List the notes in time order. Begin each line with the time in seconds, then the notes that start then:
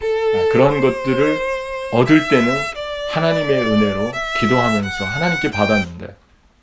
0.01 A4
0.69 C5
2.05 E5
2.74 D5
4.12 E5
4.82 F#5
5.52 G5